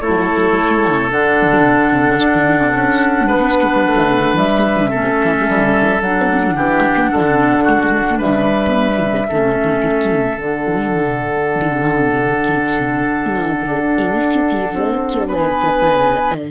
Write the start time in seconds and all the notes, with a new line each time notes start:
0.00 A3 E4 A4 C#5
1.09 D3 D4 F#5
2.18 D4
2.74 C#4
3.26 B3 B4
3.86 A3
4.35 G3 E5
4.90 A3 C#4 A4
5.48 G3
6.01 F#3 D4 F#5
6.55 E3 G4
7.11 D3 A4
7.63 F#4
8.17 G3 B4 E5
9.28 A3 C#4 A4
10.36 D3 D4 F#5
13.64 D4
14.73 C4
15.27 B3 B4 G#5